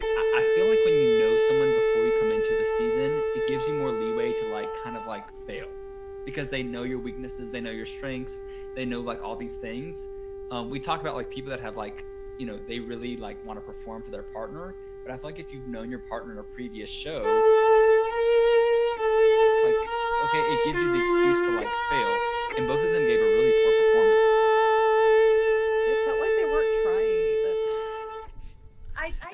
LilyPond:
\new Staff \with { instrumentName = "violin" } { \time 4/4 \tempo 4 = 68 a'1~ | a'2 g'2~ | g'1~ | g'1~ |
g'2.~ g'8 a'8~ | a'8 ais'4 a'4 ais'4 f'8~ | f'8 ais'4 a'2~ a'8~ | a'1 | }